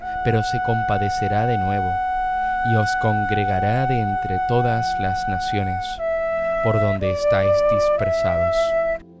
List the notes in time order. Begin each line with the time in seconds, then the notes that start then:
0.00 F#5
5.98 E5
7.00 D5
7.97 E5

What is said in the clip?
pero se compadecerá de nuevo, y os congregará de entre todas las naciones, por donde estáis dispersados.